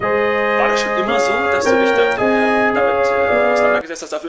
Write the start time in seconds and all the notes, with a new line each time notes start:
0.00 G#3 G#4 C5 D#5
1.07 C#4 C#5 F5
1.64 C4 A#4 G5
1.92 A#3
2.17 C4 G#4 D#5 G#5
2.73 C#4 C#5 F5
3.27 B3 D5